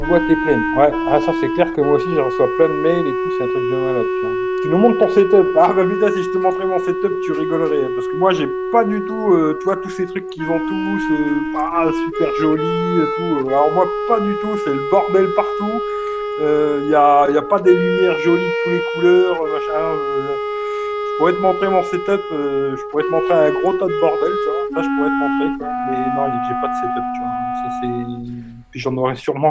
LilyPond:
\new Staff \with { instrumentName = "clarinet" } { \time 4/4 \tempo 4 = 68 dis'4 e'4 fis'2~ | fis'1~ | fis'2.~ fis'8. dis'16~ | dis'4~ dis'16 e'8 gis'8 a'4 gis'8.~ |
gis'1 | ais'2 gis'2~ | gis'2 fis'4 gis'4 | cis'4 b2. | }